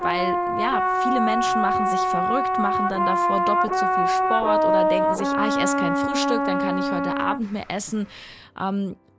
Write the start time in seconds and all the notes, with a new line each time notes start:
0.00 F4
0.71 F#4
2.93 F4
3.68 F#4
4.43 D#4
5.19 C#4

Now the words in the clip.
Weil, ja, viele Menschen machen sich verrückt, machen dann davor doppelt so viel Sport oder denken sich, ah, ich esse kein Frühstück, dann kann ich heute Abend mehr essen. Ähm,